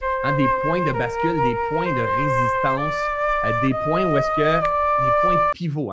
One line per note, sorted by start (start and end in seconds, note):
0.01 0.93 C5
0.93 1.85 A#4
1.85 2.77 C5
2.77 3.69 D5
3.69 4.61 D#5
4.61 5.53 D5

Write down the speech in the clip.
Hein, des points de bascule, des points de résistance, euh, des points où est-ce que des points pivots.